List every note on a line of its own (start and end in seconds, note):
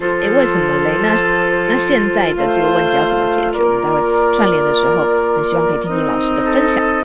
0.00 2.32 F3
0.00 5.88 F4
0.00 2.36 A4
0.00 2.34 C5
2.36 3.54 A3
2.36 3.52 C5
2.36 3.53 F5
3.52 5.87 A#3
3.52 6.44 A#4
3.52 5.86 D5
5.86 7.03 C4
5.86 7.03 D#4
5.86 7.03 D#5
6.44 7.03 A4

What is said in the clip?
诶，为什么嘞？那那现在的这个问题要怎么解决？我们待会串联的时候，很希望可以听听老师的分享。